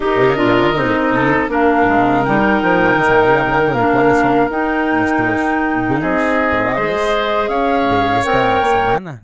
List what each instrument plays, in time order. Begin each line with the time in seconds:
0.00 bassoon D#4, clarinet G4, oboe A#4, flute D#5
0.35 bassoon D4, clarinet F4
0.76 bassoon C4, clarinet D#4
1.14 oboe A4
1.48 bassoon A#3, clarinet D4, oboe A#4, flute F5
1.88 bassoon G#3
2.24 bassoon G3, clarinet D#4, flute G5
2.62 bassoon F3
2.97 bassoon D#3
3.73 bassoon A#3, clarinet D4, flute F5
4.49 bassoon D#4, clarinet D#4, flute G5
6.00 bassoon C4, oboe G#4, flute D#5
6.75 bassoon G#3, clarinet G#4, oboe C5
7.48 bassoon C#4, oboe C#5, flute F5
8.23 bassoon C4, clarinet A#4, flute G5
8.61 bassoon A#3